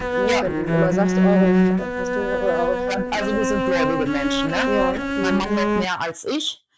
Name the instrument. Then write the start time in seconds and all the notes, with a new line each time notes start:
cello
0.00 B3
0.46 D#3
0.67 E3
0.91 F#3
1.78 B3
3.16 C4
4.06 C#4
4.50 C4
4.97 C#4
5.43 G#3